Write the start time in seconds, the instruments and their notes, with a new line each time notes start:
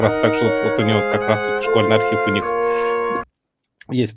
0.00 tuba D#4, trombone A#4, horn D#5, trumpet F#5
0.43 horn C#5
0.78 tuba G#3, trombone G#4, horn C5, trumpet F5
1.20 trumpet F#5
1.62 tuba A3, trombone F4, trumpet F5
2.41 tuba A#3, horn A#4, trumpet C#5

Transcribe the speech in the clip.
раз так, что вот, вот у него как раз тут школьный архив у них есть,